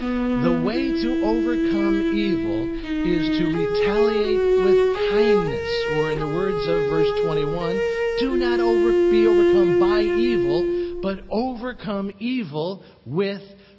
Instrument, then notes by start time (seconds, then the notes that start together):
viola
0.00 B3
0.73 E4
2.83 D#4
3.53 G#4
4.24 F#4
4.94 G#4
5.47 A#4
6.19 G#4
7.60 A#4
8.28 F4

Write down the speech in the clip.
The way to overcome evil is to retaliate with kindness, or in the words of verse 21, do not over, be overcome by evil, but overcome evil with